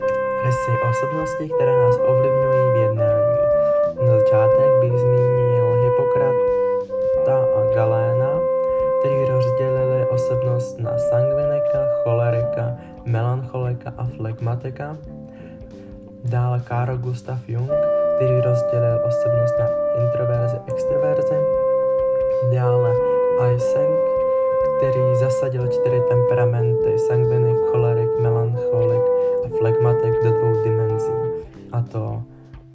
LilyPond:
\new Staff \with { instrumentName = "horn" } { \time 4/4 \tempo 4 = 61 c''4. b'8 c''4 d''4 | c''4 b'2 c''4~ | c''2. d''4~ | d''4 c''2.~ |
c''2 d''2~ | d''4 c''2 b'4 | c''2 b'4 a'4~ | a'4 b'4 a'2 | }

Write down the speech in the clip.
rysy osobnosti, které nás ovlivňují v jednání. Na začátek bych zmínil Hippokrata a Galéna, kteří rozdělili osobnost na sangvinika, cholerika, melancholika a flegmatika. Dále Carl Gustav Jung, který rozdělil osobnost na introverzi, extroverzi. Dále Eysenck, který zasadil čtyři temperamenty, sangvinik, cholerik, melancholik a flegmatik do dvou dimenzí, a to